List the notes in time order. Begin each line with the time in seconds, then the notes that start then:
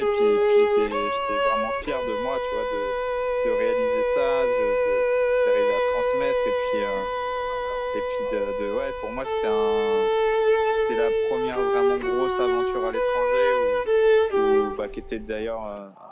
0.00 G#4
0.91 C#5
1.86 B4
9.23 A4
11.54 G4
12.02 F#4
12.93 B4
13.85 A4
14.30 G4